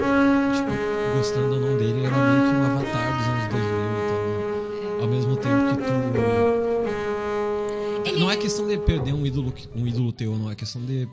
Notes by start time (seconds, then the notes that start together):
0.00 C#4
0.67 G#3
2.10 C#4
2.83 D#4
3.50 G#3
5.43 C#4
5.79 C4
6.17 A#3
6.85 G#3